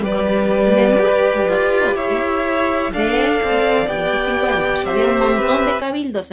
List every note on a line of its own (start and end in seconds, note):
0.00 0.97 G3
0.00 2.92 G4
0.00 1.96 B4
0.00 1.96 D5
0.99 1.47 G4
1.48 1.95 F4
1.95 2.92 E4
1.95 2.93 C#5
1.95 2.93 E5
2.93 3.41 D4
2.93 3.87 A4
2.93 4.86 D5
2.93 3.88 F5
3.43 3.86 C4
3.86 4.82 B3
3.86 5.81 G4
3.86 4.85 G5
4.82 5.79 C4
4.82 5.35 C5
4.82 5.81 E5
5.36 5.82 B4